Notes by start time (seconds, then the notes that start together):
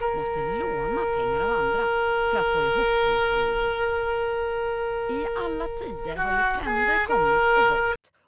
0.00 A#4
6.16 F#4
6.65 G#4
7.08 A#4